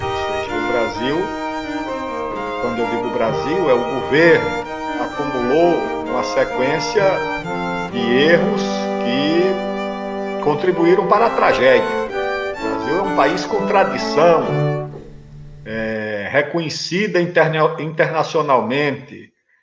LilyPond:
<<
  \new Staff \with { instrumentName = "violin" } { \time 4/4 \tempo 4 = 129 dis''4 f''4 g''2~ | g''4 f''4. dis''4.~ | dis''4 f''4 g''2~ | g''4 f''2 g''4 |
f''4 d''2.~ | d''1 | e''4 fis''4 g''4 a''8 g''8 | fis''4 e''2 d''4 | }
  \new Staff \with { instrumentName = "saxophone" } { \time 4/4 ais'1 | c''2 ais'2~ | ais'2. d''4 | g'4 c''4 ais'2 |
a'4 g'2.~ | g'2. b'4 | c''2 d''4 a'4~ | a'4 b'4 a'2 | }
  \new Staff \with { instrumentName = "saxophone" } { \time 4/4 g'4 f'4 dis'2~ | dis'2 d'4 g'4~ | g'4 d'4 dis'4 d'4 | dis'2 d'4 dis'8 d'8 |
c'4 b2.~ | b2. g'4~ | g'4 a'4 g'4 e'4 | d'4. cis'16 b16 cis'4 fis'4 | }
  \new Staff \with { instrumentName = "double bass" } { \time 4/4 dis'4 d'4 dis'4. d'8 | c'8 ais8 gis4 ais4 dis4~ | dis4 ais4 dis'8 d'8 c'8 b8 | c'8 ais8 gis4 ais4 dis4 |
f4 g2.~ | g1 | c'4 b8 a8 b4 cis'4 | d'4 g4 a4 d4 | }
>>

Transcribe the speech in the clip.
Ou seja, o Brasil, quando eu digo Brasil, é o governo, acumulou uma sequência de erros que contribuíram para a tragédia. O Brasil é um país com tradição, é, reconhecida interna internacionalmente